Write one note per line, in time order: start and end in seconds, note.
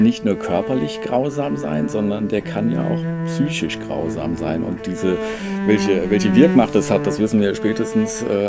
0.00 1.19 A3
1.19 2.39 D3
2.44 3.59 E3
3.59 4.77 A2
4.77 5.37 A3
5.38 5.98 G3
6.03 6.62 F#3
6.62 7.19 D3
7.19 8.39 A3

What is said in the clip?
nicht nur körperlich grausam sein, sondern der kann ja auch psychisch grausam sein. Und diese, welche, welche Wirkmacht das hat, das wissen wir spätestens äh,